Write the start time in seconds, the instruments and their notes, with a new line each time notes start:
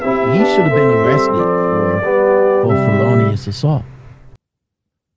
0.00 tuba C4, trombone E4, horn G4, trumpet E5
0.37 tuba B3, trombone D4
0.68 tuba A3, trombone C4, horn A4
1.03 tuba G3
1.34 tuba F3, trumpet D5
2.02 tuba G3, trombone B3, horn G4
2.66 tuba C3, trombone G3, trumpet E5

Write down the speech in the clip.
He should have been arrested for for felonious assault.